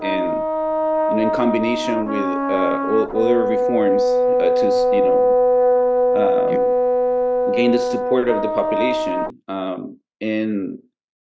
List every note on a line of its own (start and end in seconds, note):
0.00 2.05 D#4
2.05 3.08 C#4
3.11 8.26 B3
8.26 9.29 D#4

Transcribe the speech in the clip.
and you know in combination with uh other reforms uh, to you know um gain the support of the population um and